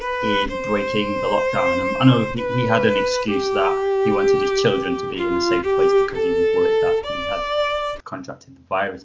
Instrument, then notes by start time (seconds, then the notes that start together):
violin
0.00 B4
0.48 C5
2.37 B4
3.27 G4
5.18 F4
5.63 G4
6.14 A4
7.03 D5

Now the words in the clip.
in breaking the lockdown. Um, I know he, he had an excuse that he wanted his children to be in a safe place because he was worried that he had contracted the virus.